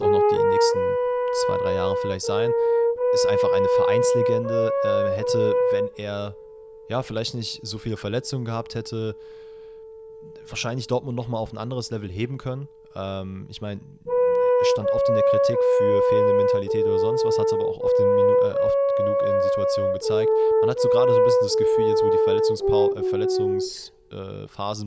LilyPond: \new Staff \with { instrumentName = "horn" } { \time 4/4 \tempo 4 = 81 gis'8 ais'8 b'2 ais'4 | b'2 cis''4 b'4 | a'1~ | a'1~ |
a'2. b'4 | cis''4 b'4. a'4. | b'4 cis''2 a'4 | b'4 a'4. g'8 fis'4 | }